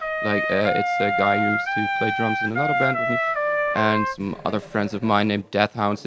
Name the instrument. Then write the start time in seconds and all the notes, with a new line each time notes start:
trumpet
0.00 D#5
0.64 F5
1.66 G5
2.54 F5
2.94 E5
3.35 D5
3.75 C5